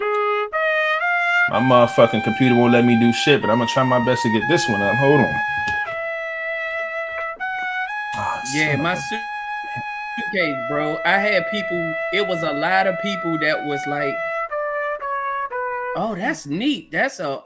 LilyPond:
\new Staff \with { instrumentName = "trumpet" } { \time 4/4 \tempo 4 = 120 gis'4 dis''4 f''4 g''4~ | g''2~ g''8. ais''4~ ais''16~ | ais''8. gis''2. e''16~ | e''2~ e''8. fis''4 gis''16~ |
gis''1~ | gis''8. e''2.~ e''16~ | e''2. fis''4 | e''4 d''4 cis''4 b'4 | }